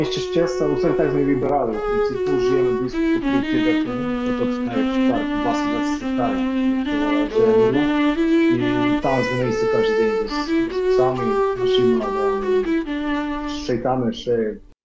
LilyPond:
\new Staff \with { instrumentName = "viola" } { \time 4/4 \tempo 4 = 140 fis'1 | gis'4 fis'4.~ fis'16 e'8. cis'8 | dis'4 b2 c'4 | d'2 c'2 |
d'4 a4 d'4 e'4 | d'4 b'4 a'2 | d'8 e'8 fis'4 g'4 fis'4 | g'4 fis'8 e'8 d'2 | }